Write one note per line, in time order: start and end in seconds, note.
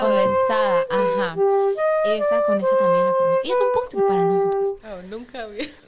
0.00 0.86 C5
0.86 1.30 B4
1.33 1.75 G4
1.75 2.17 D#5
2.17 2.60 D5
2.60 3.45 C5
3.45 3.89 B4
3.92 4.79 G4